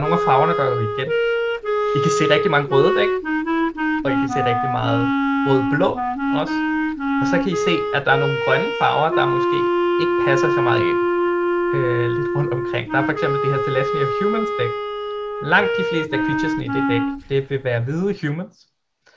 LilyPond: \new Staff \with { instrumentName = "clarinet" } { \time 4/4 \tempo 4 = 112 gis'2 ais'4 gis'4~ | gis'4 fis'4 dis'8 e'8 dis'8 cis'8 | b4 cis'2 b8 cis'8 | dis'4 cis'4 gis'4 ais'4~ |
ais'4 f'2.~ | f'1 | dis'8 gis'2.~ gis'8~ | gis'4 ais'4 dis'4 cis'4 | }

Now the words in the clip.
nogle af farverne, der går igen. I kan se rigtig mange røde dæk, og I kan se rigtig meget rød-blå også. Og så kan I se, at der er nogle grønne farver, der måske ikke passer så meget ind øh, lidt rundt omkring. Der er for eksempel det her Celestia of Humans dæk. Langt de fleste af creaturesne i det dæk, det vil være hvide humans.